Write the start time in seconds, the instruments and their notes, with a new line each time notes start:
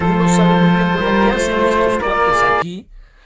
0.00 cello F3 F4, flute A4, oboe C5
0.99 cello G3, flute A#4
1.33 cello A3, flute C5
2.00 cello A#3, flute A#4, oboe D5
2.31 flute G#4